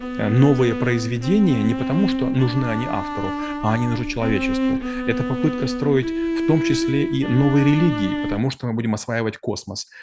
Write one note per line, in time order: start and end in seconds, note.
0.00 1.20 B3
1.21 2.38 C4
2.38 4.18 D4
4.20 4.80 C4
4.81 6.01 B3
6.02 7.21 E4
7.21 8.39 D4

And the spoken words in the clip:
новые произведения не потому, что нужны они автору, а они нужны человечеству. Это попытка строить в том числе и новые религии, потому что мы будем осваивать космос.